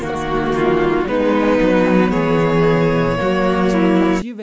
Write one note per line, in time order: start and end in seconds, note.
0.00 1.05 D#3
0.00 1.05 A#3
0.00 1.07 F#4
0.00 0.55 F#4
0.55 1.08 F4
1.06 1.59 G#3
1.06 3.16 B3
1.06 2.10 D#4
1.06 2.10 B4
1.61 2.12 F#3
2.10 3.17 E3
2.10 3.15 G#4
2.10 4.21 C#5
3.16 4.22 F#3
3.16 4.21 A#3
3.16 3.73 F#4
3.73 4.22 E4